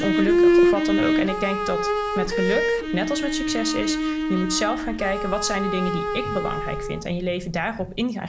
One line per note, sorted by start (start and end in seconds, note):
0.00 0.25 D#4
0.25 0.74 F4
0.74 1.25 D#4
1.27 2.29 G#4
2.30 2.81 A#4
2.81 4.97 D#4
4.99 7.02 G#4